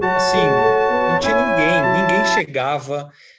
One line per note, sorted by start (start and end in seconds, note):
0.00 0.30 F#3
0.00 1.21 F#4
0.00 2.40 C#5
0.00 1.21 A5
0.34 0.60 G#3
0.60 0.89 A3
0.89 1.19 B3
1.22 1.82 C#4
1.22 2.40 E4
1.22 1.83 G#5
1.82 2.40 F#3
1.82 2.40 A5